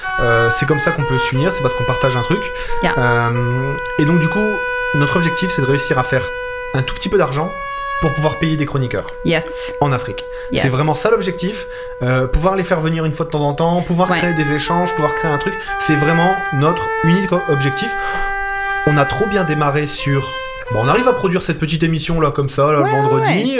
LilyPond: \new Staff \with { instrumentName = "oboe" } { \time 4/4 \tempo 4 = 90 fis'4 gis'8 ais'8 b'2 | ais'4 b'2.~ | b'2. cis''4~ | cis''4 b'2.~ |
b'1~ | b'4 gis'4 a'4. g'8~ | g'4 a'4 g'2~ | g'2 c''4 b'4 | }